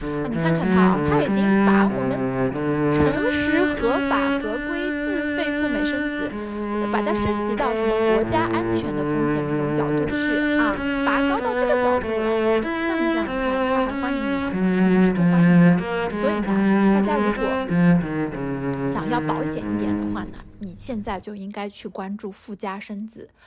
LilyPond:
\new Staff \with { instrumentName = "cello" } { \time 4/4 \tempo 4 = 95 d8 e8 fis8 d8 g4 c4 | d4 d'4 cis'4 d'4~ | d'2 gis2 | a4 a,4 d2 |
d'4 cis'4 b4 a4 | e'4 c'4 cis'4 fis4 | f4 ais8 gis8 g4 gis8 c'8 | f8 dis8 cis4 dis4 gis,4 | }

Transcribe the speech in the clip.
啊，你看看他啊，他已经把我们诚实、合法、合规、自费赴美生子，把它升级到什么国家安全的风险这种角度去啊，拔高到这个角度了。那你想想看，他还欢迎你来吗？肯定是不欢迎的。所以呢，大家如果。想要保险一点的话呢，你现在就应该去关注附加生子，